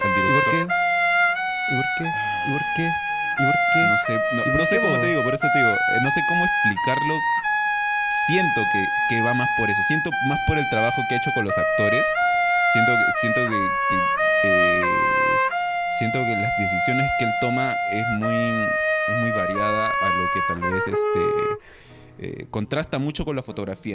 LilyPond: \new Staff \with { instrumentName = "trumpet" } { \time 4/4 \tempo 4 = 89 c''4 f''4 fis''4 gis''4~ | gis''4 f''4 dis''2 | f''8 fis''8 gis''4 ais''4 gis''4~ | gis''2. g''4~ |
g''4 dis''4 f''4. dis''8 | cis''4 dis''4 c''4 f''4~ | f''2. dis''4~ | dis''4 cis''4. c''16 ais'16 gis'4 | }